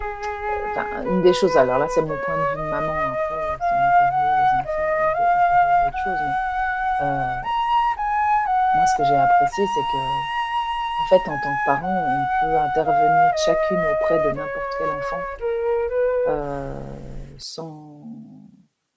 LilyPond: \new Staff \with { instrumentName = "flute" } { \time 4/4 \tempo 4 = 117 gis'2 b'2 | cis''4 dis''2 f''4 | fis''4 dis''4 f''4. fis''8~ | fis''2~ fis''8 ais''4 gis''8~ |
gis''8 fis''4 f''4 ais''4.~ | ais''2 gis''4 fis''4~ | fis''4 f''4 dis''2 | cis''2 ais'4 b'4 | }